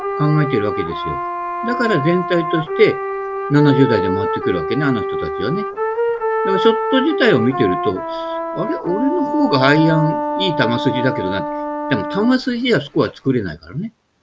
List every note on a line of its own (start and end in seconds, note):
0.00 0.88 G4
0.89 2.65 F4
2.66 3.54 G4
3.54 4.40 A4
4.40 5.73 G4
5.76 5.96 A4
5.96 6.18 A#4
6.20 7.08 A4
7.08 7.50 G4
7.50 7.94 F4
7.94 8.82 E4
8.86 12.39 D4